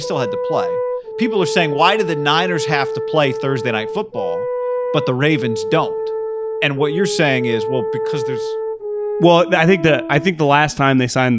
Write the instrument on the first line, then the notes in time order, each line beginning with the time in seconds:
horn
0.00 B4
1.03 A4
4.12 B4
5.18 A4
6.73 G#4
7.25 A4
8.79 G#4
9.31 E4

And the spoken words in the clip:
still had to play. People are saying, why did the Niners have to play Thursday night football, but the Ravens don't? And what you're saying is, well, because there's Well, I think the I think the last time they signed